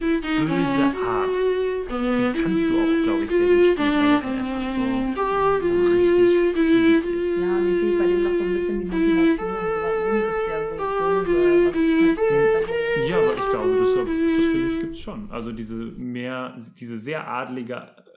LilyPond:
\new Staff \with { instrumentName = "viola" } { \time 4/4 \tempo 4 = 128 e'8 dis'8 cis'4 fis'2 | b4 e'2 f'4 | d'4 c'2 g'4 | f'2 e'4 f'4~ |
f'2. e'4 | a'2. g'4 | f'4 e'4 a'4 ais'4 | a'8 g'8 fis'4 e'2 | }